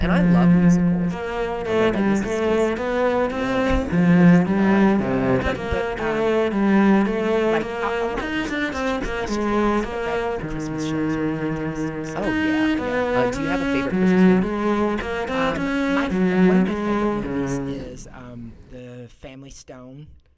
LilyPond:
\new Staff \with { instrumentName = "cello" } { \time 4/4 \tempo 4 = 108 f2 ais4 a8 g8 | a4 b4 c'4 f4 | g4 c8. c'16 ais8. a4 g16~ | g8. a4 ais4 dis'8 d'8 c'16~ |
c'16 ais8 gis4 ais4 dis4~ dis16~ | dis2 dis'4 b4 | cis'4 fis4 gis4 ais8 c'8 | cis'4 fis4 gis4 cis4 | }